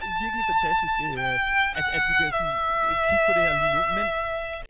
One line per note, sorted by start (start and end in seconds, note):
0.00 1.15 A5
1.16 1.74 G5
1.74 2.31 F#5
2.31 4.62 E5